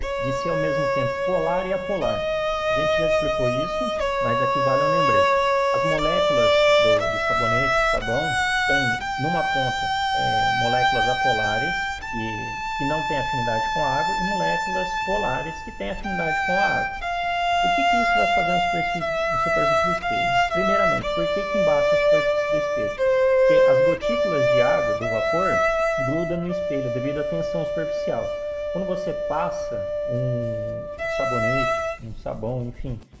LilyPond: \new Staff \with { instrumentName = "violin" } { \time 4/4 \tempo 4 = 60 cis''2 dis''2 | cis''2 d''4 e''4 | fis''4 g''2. | a''1 |
g''4 f''2 e''4 | f''8 e''8 d''2 c''4 | d''4 e''4. d''4.~ | d''2. e''4 | }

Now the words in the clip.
de ser ao mesmo tempo polar e apolar. A gente já explicou isso, mas aqui vale um lembrete. As moléculas do, do sabonete, do sabão, têm numa ponta é, moléculas apolares, que, que não têm afinidade com a água, e moléculas polares, que têm afinidade com a água. O que, que isso vai fazer na superfície, na superfície do espelho? Primeiramente, por que, que embaça a superfície do espelho? Porque as gotículas de água do vapor grudam no espelho devido à tensão superficial. Quando você passa um sabonete, um sabão, enfim,